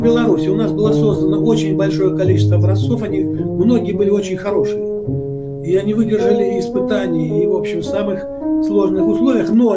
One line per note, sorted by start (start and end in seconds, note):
0.00 0.81 D#3
0.83 1.11 D3
1.12 2.24 D#3
2.25 2.81 G#2
2.81 3.08 C#3
3.08 3.36 D#3
3.37 3.92 F3
3.92 4.48 F#3
4.48 5.04 G#3
5.06 6.18 C#3
6.18 6.72 A#3
6.72 7.28 B3
7.28 7.84 G#3
7.85 8.40 C#4
8.40 8.96 D#4
8.98 9.54 E4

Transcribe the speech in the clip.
Беларуси. У нас было создано очень большое количество образцов, они многие были очень хорошие. И они выдержали испытания и, в общем, в самых сложных условиях. Но